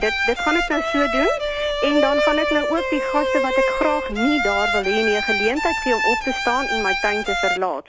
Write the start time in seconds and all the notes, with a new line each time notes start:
0.00 G5
0.35 F5
0.71 E5
1.39 D5
2.75 C5
4.15 F5
4.83 G5
5.56 A5
6.21 G5
7.25 F5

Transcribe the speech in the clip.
Dit dit gaan ek nou so doen en dan gaan ek nou ook die gaste wat ek graag nie daar wil hê nie 'n geleentheid gee om op te staan en my tuin te verlaat.